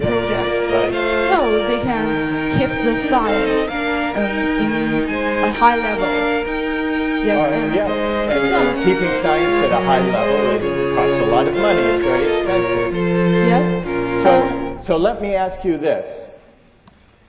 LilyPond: <<
  \new Staff \with { instrumentName = "violin" } { \time 4/4 \tempo 4 = 130 d''4. dis''8 f''4 d''4 | g''2. f''8 dis''8 | f''4 g''2 gis''4 | g''4 f''4 g''2~ |
g''4 dis''4 f''4 fis''4 | f''4 dis''2 cis''4~ | cis''4 f''4 cis''8 dis''8 cis''4 | c''2 ais'2 | }
  \new Staff \with { instrumentName = "violin" } { \time 4/4 ais'2 c''4 ais'4~ | ais'2. a'4 | ais'2. c''4 | ais'1~ |
ais'4 c''4 gis'4 ais'8 c''8 | cis''4. c''16 ais'16 c''4 gis'4~ | gis'4 c''4 ais'8 a'8 ais'4 | a'2 f'2 | }
  \new Staff \with { instrumentName = "viola" } { \time 4/4 f'1 | dis'2~ dis'8 d'8 dis'4 | d'4 dis'2.~ | dis'4 d'4 dis'2~ |
dis'2 cis'4. dis'8 | f'4 ais'4 gis'8 fis'8 f'4~ | f'1~ | f'2 cis'2 | }
  \new Staff \with { instrumentName = "cello" } { \time 4/4 ais,4 ais4 a4 ais4 | dis2 dis'4 c'4 | ais4 dis'4 dis4 gis4 | ais2 dis'2 |
dis4 gis4 cis'8 b8 ais4~ | ais8 gis8 fis4 gis4 cis4~ | cis4 a4 ais4 ais,4 | f2 ais,2 | }
>>